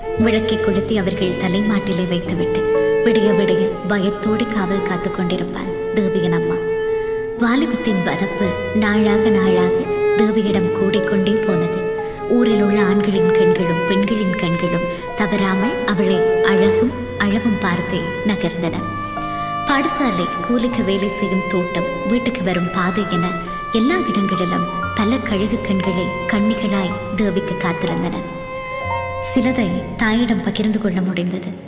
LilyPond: \new Staff \with { instrumentName = "viola" } { \time 4/4 \tempo 4 = 64 a'4 b'4. a'4. | gis'2 a'2 | b'4. a'4 gis'8 a'4~ | a'4 gis'4 a'8 b'8 c''4 |
b'4 a'4 b'2 | d''2 c''2 | e''4 d''2 c''4~ | c''4 b'4 c''2 | }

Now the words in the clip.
விளக்கை கொளுத்தி அவர்கள் தலைமாட்டிலே வைத்துவிட்டு விடிய விடிய பயத்தோடு காவல் காத்து கொண்டிருப்பாள் தேவியின் அம்மா. வாலிபத்தின் வரப்பு நாளாக நாளாக தேவியிடம் கூடிக்கொண்டே போனது. ஊரில் உள்ள ஆண்களின் கண்களும் பெண்களின் கண்களும் தவறாமல் அவளை அழகும் அளவும் பார்த்தே நகர்ந்தன. பாடசாலை கூலிக்கு வேலை செய்யும் தோட்டம் வீட்டுக்கு வரும் பாதை என எல்லா இடங்களிலும் பல கழுகு கண்களை கண்ணிகளாய் தேவிக்கு காத்திருந்தன. சிலதை தாயிடம் பகிர்ந்து கொள்ள முடிந்தது.